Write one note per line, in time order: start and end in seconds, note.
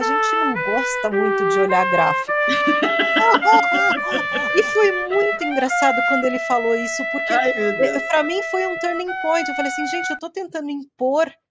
0.00 0.55 A4
0.55 1.11 B4
1.12 1.68 G4
1.68 2.25 C5
2.27 2.82 D5
2.82 3.39 E5
3.41 3.96 F5
3.96 5.09 D5
5.10 5.39 E5
5.40 5.51 F5
5.51 5.65 G5
5.69 6.22 F5
6.22 9.05 E5
9.06 10.19 F#5